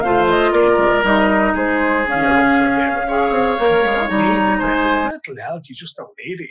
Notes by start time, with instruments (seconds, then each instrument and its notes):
0.00 bassoon A3, clarinet F4, oboe C5, flute F5
0.29 flute D#5
0.51 bassoon A#3, oboe A#4, flute D5
0.77 bassoon G#3
1.03 bassoon G3, clarinet D#4, flute D#5
1.54 bassoon G#3, oboe G#4, flute C5
2.06 bassoon C#4, clarinet C#4, flute F5
3.07 clarinet G#4, oboe C#5
3.30 bassoon C4
3.58 bassoon A#3, clarinet A#4
3.85 bassoon G#3
4.06 bassoon G3, clarinet D#4, flute A#5
4.58 bassoon G#3, oboe C5, flute G#5